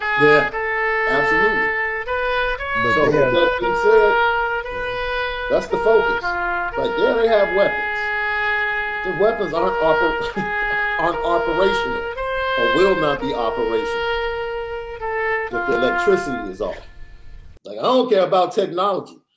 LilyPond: \new Staff \with { instrumentName = "oboe" } { \time 4/4 \tempo 4 = 116 gis'4 a'2. | b'4 cis''4 b'4 ais'4~ | ais'4 b'2 ais'4 | f'4 ais'4 gis'2~ |
gis'2~ gis'8 ais'4. | gis'4. ais'2 c''8~ | c''4. ais'2~ ais'8~ | ais'4 a'4 f'2 | }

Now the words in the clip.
Yeah, absolutely. But so had, that being said, yeah. that's the focus. Like, yeah, they have weapons. The weapons aren't oper- aren't operational or will not be operational if the electricity is off. Like I don't care about technology.